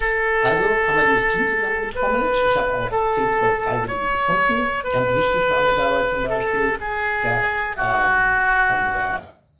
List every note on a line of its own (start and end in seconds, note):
0.00 1.92 A4
1.95 2.91 B4
2.91 3.87 A4
3.87 4.84 C#5
4.84 6.29 B4
6.29 6.77 A4
6.80 7.76 G#4
7.76 9.19 F#4